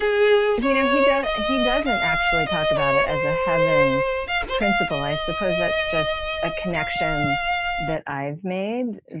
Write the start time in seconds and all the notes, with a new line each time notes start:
0.00 G#4
0.62 C#5
1.23 D#5
1.85 F5
2.46 D#5
2.76 C#5
3.07 C5
4.27 F5
4.48 C5
4.60 F5
4.90 D#5
6.73 F5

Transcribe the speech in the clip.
You know, he does. He doesn't actually talk about it as a heaven principle. I suppose that's just a connection that I've made mm-hmm.